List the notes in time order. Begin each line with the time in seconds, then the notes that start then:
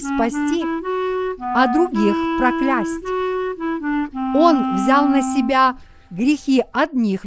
0.00 C#4
0.30 D4
0.57 E4
0.81 F#4
1.36 B3
1.91 E4
3.01 F#4
3.56 E4
3.79 D4
4.12 C4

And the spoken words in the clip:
спасти, а других проклясть. Он взял на себя грехи одних